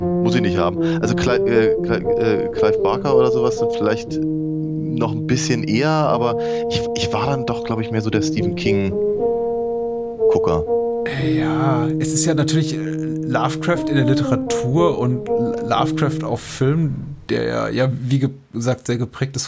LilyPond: \new Staff \with { instrumentName = "tuba" } { \time 4/4 \tempo 4 = 118 f4. e8 f8 g8 a8 f8 | ais4 a8 g8 a4 ais4 | dis1 | ais1 |
dis8 f8 g8 gis8 ais2 | a4 ais4 dis2~ | dis2. dis'8 d'8 | c'8 ais8 gis4 ais4 dis4 | }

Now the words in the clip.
muss ich nicht haben. Also Clive, äh, Clive, äh, Clive Barker oder sowas sind vielleicht noch ein bisschen eher, aber ich, ich war dann doch, glaube ich, mehr so der Stephen King-Gucker. Ja, es ist ja natürlich äh, Lovecraft in der Literatur und Lovecraft auf Film, der ja, wie gesagt, sehr geprägt ist